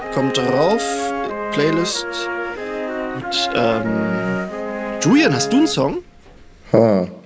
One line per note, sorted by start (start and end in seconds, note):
0.00 0.66 C4
0.00 1.59 G#4
0.00 0.96 D#5
0.00 0.33 G#5
0.35 0.65 F#5
0.65 1.29 C#4
0.65 1.27 F5
0.97 1.29 C#5
1.27 1.90 G#3
1.27 1.93 C5
1.27 1.90 D#5
1.59 1.91 F#4
1.90 2.54 A#3
1.90 2.57 F4
1.90 2.56 A#4
1.90 2.54 C#5
2.56 3.19 C4
2.56 3.22 D#4
2.56 2.88 G#4
2.56 3.20 D#5
2.88 3.20 F#4
3.21 4.47 C#4
3.21 3.85 C#4
3.21 3.84 F4
3.21 3.84 F5
3.84 4.48 F#3
3.84 4.47 A#4
3.84 5.12 D#5
4.47 5.11 G#3
4.47 5.11 C4
4.47 5.79 G#4
5.11 5.75 C#3
5.11 5.77 G#3
5.11 5.75 F5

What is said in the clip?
Kommt drauf. Playlist. Gut, ähm. Julian, hast du einen Song? Ha.